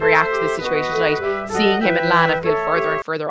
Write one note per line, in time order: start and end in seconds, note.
0.00 0.59 A3
0.00 0.30 A4
0.00 0.57 C5
0.00 0.59 E5
0.30 0.61 G4
0.57 0.91 B3
0.57 1.48 B4
0.57 1.20 D#5
0.64 1.23 F#4
0.91 1.18 A3
1.18 1.49 G3
1.18 1.48 G4
1.18 1.50 E5
1.48 1.82 F#3
1.48 1.79 A4
1.48 1.80 D#5
1.48 1.80 F#5
1.80 2.41 E3
1.80 2.43 B4
1.80 2.41 E5
1.80 2.41 G5
2.41 3.02 A3
2.41 2.73 A4
2.41 3.02 C#5
2.41 3.02 E5
2.73 3.02 G4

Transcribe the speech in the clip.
react to this situation tonight seeing him and Lana feel further and further